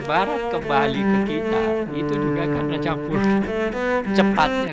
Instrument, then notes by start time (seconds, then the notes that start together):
cello
0.00 A#3
0.62 A3
0.95 G3
1.26 A3
1.86 D3
3.11 G3
3.46 A3
3.72 B3
4.05 G3
4.36 C4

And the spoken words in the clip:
Barat kembali ke kita itu juga karena campur cepatnya